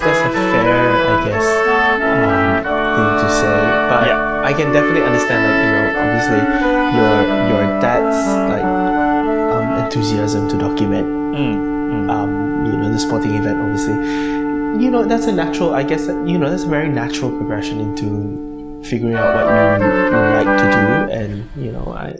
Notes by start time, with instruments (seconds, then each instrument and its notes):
0.00 bassoon E3, clarinet E4, oboe G#4, flute B4
0.33 bassoon F#3, oboe A4
0.65 bassoon G#3, oboe B4
0.96 bassoon E3
1.30 clarinet A3, bassoon A3, oboe A4, flute C#5
1.64 clarinet B3
1.97 bassoon A2, clarinet C#4, flute E5
2.28 oboe G4
2.63 bassoon D3, clarinet A3, oboe F#4, flute D5
4.62 bassoon D4, clarinet F#4, oboe A4
5.27 bassoon C#4, clarinet E4, flute E5
5.92 clarinet D4, bassoon D4, flute F#5
6.27 bassoon C#4
6.60 bassoon B3, oboe B4
6.91 bassoon A3
7.26 bassoon G3, flute E5
7.91 bassoon A3, clarinet C#4, oboe A4
8.23 bassoon G3
8.57 bassoon F#3, clarinet D4, flute F#5
8.93 bassoon D3
9.22 bassoon A3, flute E5
9.55 clarinet C#4
9.88 bassoon D3, clarinet D4, flute F#5
19.12 clarinet A3, oboe F#4, flute D5
19.42 bassoon E3, oboe G4
19.78 bassoon F#3, clarinet D4, oboe A4, flute C5
20.08 bassoon D3, oboe F#4
20.43 bassoon G3, oboe G4, flute B4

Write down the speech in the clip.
that's a fair, I guess, um, thing to say. But Yeah. I can definitely understand, like you know, obviously, your your dad's like um, enthusiasm to document Mm. mm. um, you know, the sporting event, obviously, you know, that's a natural, I guess, that, you know, that's a very natural progression into figuring out what you you like to do and you know I